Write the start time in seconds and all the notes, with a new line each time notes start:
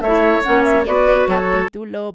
0.00 A3 E4 C#5 E5
0.42 A#3 C#4 F#5
0.63 E5
0.85 B3 F#4 B4 D5
1.27 F#3 A4 C#5